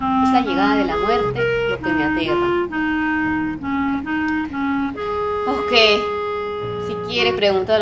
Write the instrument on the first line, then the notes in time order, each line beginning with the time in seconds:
clarinet
0.00 C4
0.44 C#4
0.88 G#4
1.34 A#4
1.80 D#4
2.24 F4
2.68 D#4
3.58 C#4
4.02 D#4
4.49 C#4
4.94 G#4
7.16 F#4